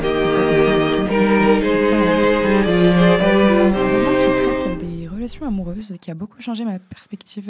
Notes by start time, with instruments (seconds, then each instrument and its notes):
0.00 cello D#3, viola A#3, violin G4 D#5
1.07 cello G3, viola D#4, violin A#4
1.61 cello G#3, violin G#4 C5
2.44 cello G3
2.63 cello F3, viola F4, violin D5
2.95 viola G#4, violin C5
3.19 cello G3, viola G4, violin B4
3.48 viola F4
3.72 cello C3, viola D#4, violin G4 C5